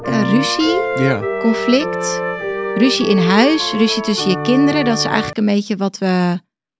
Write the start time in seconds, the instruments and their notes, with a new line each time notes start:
0.00 tuba A#3, trombone F4, horn A#4, trumpet D5
0.59 tuba A3, horn C5, trumpet F5
1.18 tuba G3, trombone G4, horn A#4, trumpet E5
1.77 tuba F3, trombone A4, horn C5, trumpet D5
2.38 tuba G3, trombone G4, horn A#4
2.98 tuba A3, horn A4, trumpet C#5
3.57 trombone F4
3.87 trombone E4
4.16 tuba D3, trombone F#4, trumpet D5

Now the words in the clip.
Mhm. ruzie, Ja, conflict, ruzie in huis, ruzie tussen je kinderen. Dat is eigenlijk een beetje wat we,